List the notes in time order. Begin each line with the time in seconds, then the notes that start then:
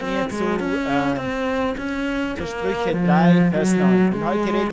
0.00 C4
0.30 G#3
0.59 C#4
1.16 C4
1.77 C#4
2.39 A#3
2.93 F3
3.53 F#3
4.12 G#3